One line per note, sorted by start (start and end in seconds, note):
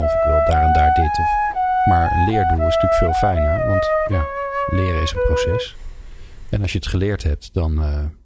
0.00 0.50 E5
0.50 1.01 F#5
1.01 1.52 G#5
1.53 2.04 F#5
2.04 2.29 G#5
2.31 2.56 F#5
2.58 3.07 E5
3.07 3.33 F#5
3.34 3.58 E5
3.58 4.09 D#5
4.10 5.13 C#5
5.14 5.66 B4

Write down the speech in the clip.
Of ik wil daar en daar dit. Of, maar een leerdoel is natuurlijk veel fijner. Want ja, leren is een proces. En als je het geleerd hebt, dan, uh,